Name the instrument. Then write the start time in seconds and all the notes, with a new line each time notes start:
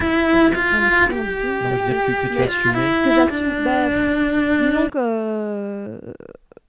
cello
0.00 E4
0.54 F4
1.11 G4
2.47 F4
2.73 E4
3.29 D4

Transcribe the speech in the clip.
je revendique rien du tout. Non, mais je veux dire que tu, que tu Mais- assumais. que j'assume bah, pff, disons que euh,